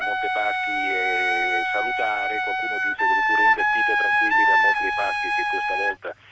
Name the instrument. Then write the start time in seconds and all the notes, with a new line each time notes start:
trumpet
0.00 F#5
2.97 A5
3.57 G#5
4.30 A5
4.74 G#5